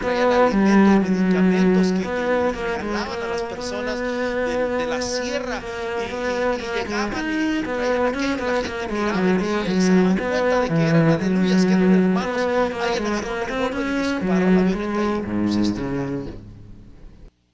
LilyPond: \new Staff \with { instrumentName = "cello" } { \time 4/4 \tempo 4 = 118 b4 g4 fis2 | b4 ais8 gis8 ais4 b4~ | b2. ais4 | b4 ais8 gis8 dis'4 b4 |
cis'8 b8 ais8 gis8 fis8 gis8 fis4 | b4 e4 fis2 | b4 ais8 gis8 ais8 c'8 cis'4 | fis4 gis4 gis,4 cis4 | }